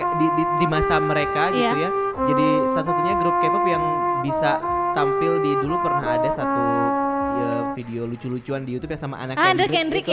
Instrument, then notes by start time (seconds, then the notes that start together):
trombone
0.00 F4
0.73 G4
2.16 C4
2.85 F4
4.26 D#4
4.61 F4
4.96 G4
5.67 F4
6.04 D#4
6.38 C#4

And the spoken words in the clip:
di, di di masa mereka gitu ya. Iya. Jadi satu-satunya grup K-pop yang bisa tampil di dulu pernah ada satu ya, video lucu-lucuan di YouTube yang sama anak Ah, Kendrick, Kendrick itu.